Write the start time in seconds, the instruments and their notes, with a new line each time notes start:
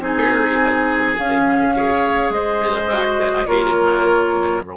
0.00 bassoon C4, clarinet D#4, oboe G#4, flute G#5
1.17 clarinet C#4, bassoon C#4, flute F5
1.76 clarinet G#4, oboe C#5
2.30 bassoon G#3, oboe C5, flute D#5
2.92 clarinet F#4
3.46 bassoon A#3, clarinet F4, oboe A#4, flute C#5